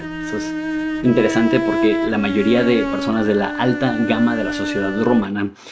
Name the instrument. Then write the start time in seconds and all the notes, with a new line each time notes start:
cello
0.00 D#4
1.04 E4
2.10 C#4
3.12 D4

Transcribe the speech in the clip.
Eso es interesante porque la mayoría de personas de la alta gama de la sociedad romana